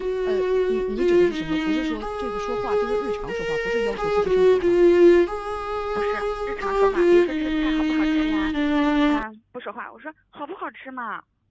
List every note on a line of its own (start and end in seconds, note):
0.00 0.98 F#4
0.98 1.31 F4
1.31 1.97 D#4
2.01 3.28 G#4
3.28 3.94 A#4
3.97 4.26 G#4
4.26 4.59 F#4
4.61 5.27 F4
5.27 6.59 G#4
6.61 6.94 G4
6.95 7.26 F4
7.26 8.54 D#4
8.54 9.20 D4